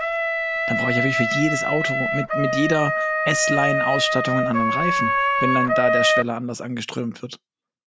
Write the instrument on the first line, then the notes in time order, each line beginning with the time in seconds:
trumpet
0.00 E5
2.29 D#5
4.53 C#5
5.68 D#5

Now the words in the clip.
Dann brauche ich ja wirklich für jedes Auto mit, mit jeder S-Line-Ausstattung einen anderen Reifen, wenn dann da der Schweller anders angeströmt wird.